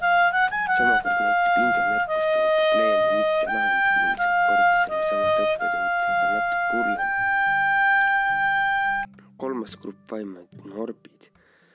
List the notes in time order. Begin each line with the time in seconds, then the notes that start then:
0.00 F5
0.32 F#5
0.50 G#5
0.67 F#5
1.03 F5
2.07 D#5
3.46 G5
4.17 F5
4.88 D#5
5.58 F5
6.96 G5